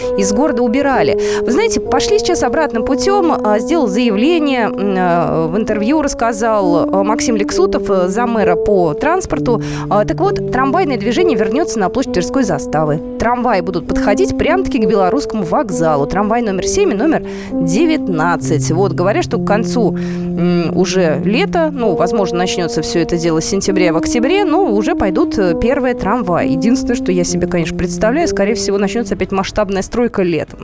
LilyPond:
\new Staff \with { instrumentName = "tuba" } { \time 4/4 \tempo 4 = 66 b4 gis4 ais4 b4~ | b2~ b16 cis'4 d'8.~ | d'16 g4 a4 d4 g8.~ | g16 a4 b2 c'8.~ |
c'16 a4 b4 g4 c'8.~ | c'16 c4 f2~ f8. | ais2 dis'2 | b4 c'4 f4 g4 | }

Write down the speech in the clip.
из города убирали. Вы знаете, пошли сейчас обратным путем, э, сделал заявление, э, в интервью рассказал Максим Лексутов, замэра по транспорту. Так вот, трамвайное движение вернется на площадь Тверской заставы. Трамваи будут подходить прямо-таки к белорусскому вокзалу. Трамвай номер 7 и номер 19. Вот, говорят, что к концу уже лето, ну, возможно, начнется все это дело с сентября в октябре, но уже пойдут э, первые трамваи. Единственное, что я себе, конечно, представляю, скорее всего, начнется опять масштабная стройка летом.